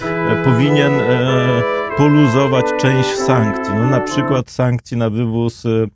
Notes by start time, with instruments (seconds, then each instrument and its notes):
0.00 tuba E3, trombone E4, horn G#4, trumpet B4
0.62 trombone B3, trumpet E5
0.91 tuba F#3, horn A4
1.23 tuba G#3, trombone E4, horn B4, trumpet D5
1.89 tuba A3, horn A4, trumpet C5
2.51 tuba B3, trombone D4, trumpet B4
2.83 horn G4
3.17 tuba C4, trombone E4, trumpet A4
3.48 horn F#4
3.64 horn E4
3.80 tuba D4, trombone D4, horn F#4
4.09 tuba D3, trombone C4, horn E4